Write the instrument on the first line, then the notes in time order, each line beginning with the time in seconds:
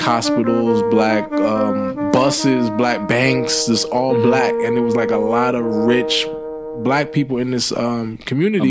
bassoon
0.00 D#4
0.22 D4
0.43 C4
0.64 A#3
1.07 D#4
1.30 D4
1.54 C4
1.94 D4
2.36 D#4
3.21 D#3
4.07 A#3
5.57 D#3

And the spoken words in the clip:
hospitals, black um, buses, black banks, just all Mm-hmm. black, and it was like a lot of rich black people in this um, community.